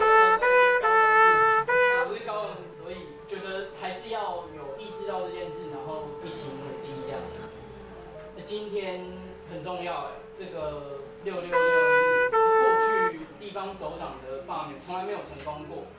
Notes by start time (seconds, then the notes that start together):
0.00 A4
0.41 B4
0.82 A4
1.67 B4
2.07 A4
11.52 B4
12.32 A4